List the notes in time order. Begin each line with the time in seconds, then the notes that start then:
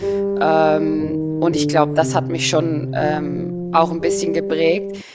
0.00 G3
1.00 D#3
1.51 D3
2.00 C3
2.99 F3
4.00 G3